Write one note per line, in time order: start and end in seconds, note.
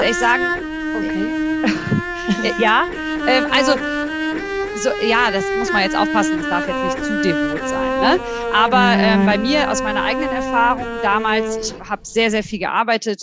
0.00 0.58 F4
0.59 1.75 D#4
1.75 2.92 F4
2.95 3.19 D#4
3.19 3.48 D4
3.48 3.78 C4
3.79 4.07 D4
4.07 4.36 D#4
4.38 4.68 G4
4.68 5.24 G#4
5.24 5.67 G4
5.67 5.81 F4
5.81 6.39 D#4
6.41 6.68 D4
6.68 6.97 C4
6.99 7.57 D4
7.59 8.16 C4
8.16 8.71 A#3
8.71 9.30 G3
9.32 10.77 C4
10.81 11.10 A#3
11.10 11.68 A3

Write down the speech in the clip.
ehrlich sagen, okay. ja, ähm, also so, ja, das muss man jetzt aufpassen, das darf jetzt nicht zu devot sein. Ne? Aber ähm, bei mir aus meiner eigenen Erfahrung damals, ich habe sehr, sehr viel gearbeitet,